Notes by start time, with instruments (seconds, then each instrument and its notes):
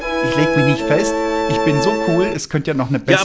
0.00 bassoon E4, viola E4, horn B4, violin G#5
0.77 bassoon A3, horn C#5, violin A5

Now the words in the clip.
ich lege mich nicht fest, ich bin so cool, es könnte ja noch eine bessere